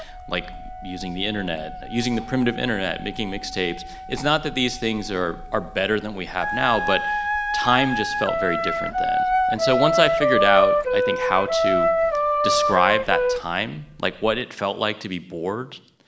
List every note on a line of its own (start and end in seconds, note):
0.00 6.37 F#5
6.37 8.26 G#5
8.26 8.90 E5
8.92 9.56 F#5
9.57 10.19 E5
10.19 10.83 D5
10.85 11.48 B4
11.48 12.11 E5
12.11 12.73 D5
12.73 13.05 C5
13.09 13.41 B4